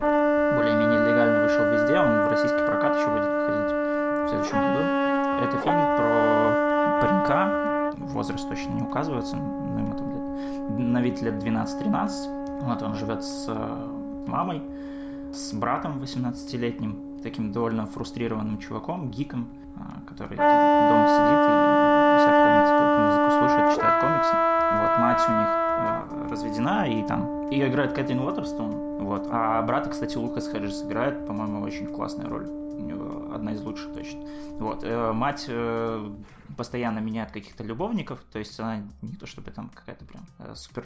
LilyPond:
\new Staff \with { instrumentName = "trombone" } { \time 4/4 \tempo 4 = 53 d'1 | cis'4 d'2 cis'4~ | cis'1~ | cis'1~ |
cis'2 d'2~ | d'4 e'2 d'4~ | d'1~ | d'1 | }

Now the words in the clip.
более-менее легально вышел везде. Он в российский прокат еще будет выходить в следующем году. Это фильм про паренька, возраст точно не указывается, но ему там лет, на вид лет 12-13. Вот он живет с э, мамой, с братом 18-летним, таким довольно фрустрированным чуваком, гиком, а, который там дома сидит и у себя в комнате только музыку слушает, читает комиксы. Вот, мать у них э, разведена, и там... И играет Кэтлин Уотерстон, вот. А брата, кстати, Лукас Хеджес играет, по-моему, очень классная роль. Одна из лучших точно. Вот. Э, мать э, постоянно меняет каких-то любовников, то есть она не то чтобы там какая-то прям э, супер